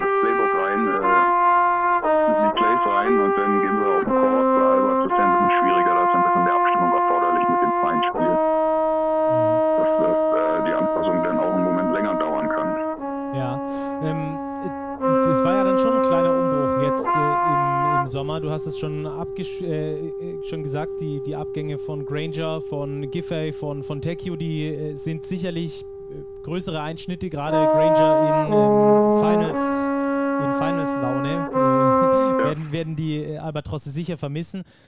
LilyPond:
\new Staff \with { instrumentName = "trombone" } { \time 4/4 \tempo 4 = 59 g'4 f'4 dis'8 f'8 g'4 | c'4 f'2. | dis'1~ | dis'8. cis'2 c'4~ c'16~ |
c'8. f'4 g'2~ g'16~ | g'1~ | g'2. dis'4 | gis4 cis'2 c'4 | }